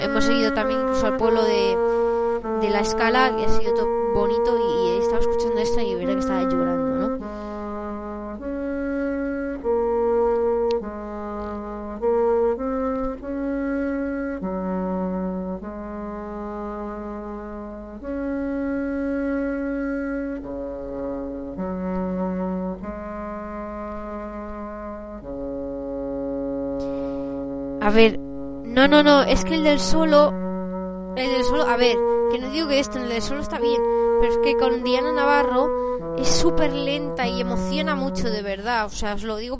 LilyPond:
\new Staff \with { instrumentName = "bassoon" } { \time 4/4 \tempo 4 = 50 cis'8 c'8 ais4 a4 ais4~ | ais4 c'4 gis4 cis'4 | ais4 gis4 ais8 c'8 cis'4 | fis4 gis2 cis'4~ |
cis'4 cis4 fis4 gis4~ | gis4 cis2. | fis2 b8 ais8 gis4 | ais4 b4 e4 fis4 | }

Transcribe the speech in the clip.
hemos seguido también incluso al pueblo de, de la escala, que ha sido todo bonito, y, y estaba escuchando esta y de verdad que estaba llorando, ¿no? A ver, no, no, no, es que el del solo, el del solo, a ver, que no digo que esto, el del solo está bien, pero es que con Diana Navarro es súper lenta y emociona mucho de verdad, o sea, os lo digo